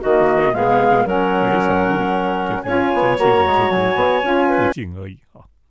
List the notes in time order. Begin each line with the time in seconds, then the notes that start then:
0.00 D#3 A#3 F#4 D#5
0.53 G#3 B3 G#4 F5
1.05 F#3 C#4 A#4 F#5
2.62 C#4 F4 C#5 G#5
2.93 B3
3.16 A#3 F#4 A#5
3.46 G#3
3.70 F#3 G#5
3.95 B3
4.22 C#4 F4
4.48 B4